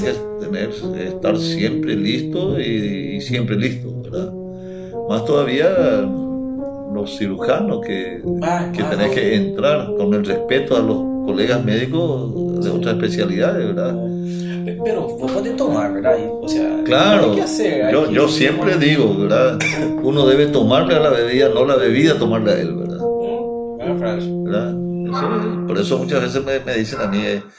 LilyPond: \new Staff \with { instrumentName = "tuba" } { \time 4/4 \tempo 4 = 73 gis4 fis8 e8 dis4 cis4 | b,4 fis4 ais4 c'4 | cis'4 ais4 f4 g4 | gis8 ais8 c'4 c4 f4~ |
f2 ais8 c'8 d'8 ais8 | dis'2 dis2 | dis'8 d'8 c'8 ais8 a8 g8 f4 | ais4 f2. | }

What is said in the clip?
tenés que tener, estar siempre listo y, y siempre listo, ¿verdad? Más todavía los cirujanos que, Ah, que ah, tenés que entrar con el respeto a los colegas médicos de otras especialidades, ¿verdad? É. Pe- Pero vos podés tomar, ¿verdad? Y, o sea, Claro, hay que hacer. hay yo, que yo siempre tomar. digo, ¿verdad? Uno debe tomarle a la bebida, no la bebida tomarle a él, ¿verdad? Mm, ¿verdad? Es- por eso muchas veces me, me dicen a mí, eh,